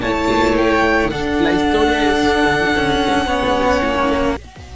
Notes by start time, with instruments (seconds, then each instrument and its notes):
0.00 cello A3, viola E4, violin C#5 A5
0.56 violin G5
1.10 cello D4, viola D4, violin A4 F#5
2.75 cello C#4
3.26 cello B3, viola C#4, violin C#5
3.84 cello A#3